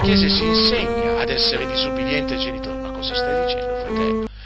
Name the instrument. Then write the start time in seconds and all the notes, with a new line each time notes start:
double bass
0.00 G3
0.39 A3
0.78 A#3
1.57 C4
3.09 B3
3.88 A3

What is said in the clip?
chiese si insegna ad essere disubbidienti ai genitori, ma cosa stai dicendo fratello?